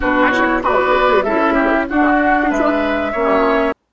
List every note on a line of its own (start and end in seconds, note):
0.00 0.64 B2
0.00 0.30 D4
0.00 0.62 F#4
0.00 0.30 B4
0.30 0.62 E4
0.30 0.61 C#5
0.62 1.26 B3
0.62 1.24 F#4
0.62 1.24 B4
0.62 1.22 D5
1.22 1.89 C#4
1.22 1.88 E4
1.22 1.54 A4
1.22 1.85 E5
1.54 1.85 G4
1.88 3.13 D4
1.88 2.50 D4
1.88 2.50 F#4
1.88 2.51 F#5
2.50 3.13 G#3
2.50 3.12 B4
2.50 3.72 E5
3.12 3.72 A#3
3.12 3.72 C#4
3.12 3.72 C#5